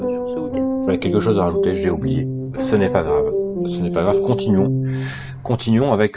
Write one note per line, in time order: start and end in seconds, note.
0.00 0.51 B3
0.51 1.02 C4
1.03 1.52 F3
1.52 2.00 G3
2.00 2.51 C3
2.56 2.78 C4
2.78 3.04 B3
3.05 3.30 A3
3.30 3.54 G3
3.54 4.05 F3
4.07 4.57 G3
4.57 5.08 C3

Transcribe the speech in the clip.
sur ce week-end. Ouais, quelque chose à rajouter, j'ai oublié. Ce n'est pas grave. Ce n'est pas grave, continuons. Continuons avec,